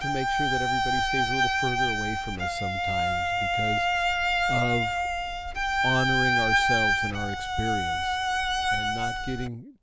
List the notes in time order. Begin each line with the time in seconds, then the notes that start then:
0.00 G5
2.39 F5
5.54 G5
7.14 F#5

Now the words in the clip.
to make sure that everybody stays a little further away from us sometimes because of honoring ourselves and our experience and not getting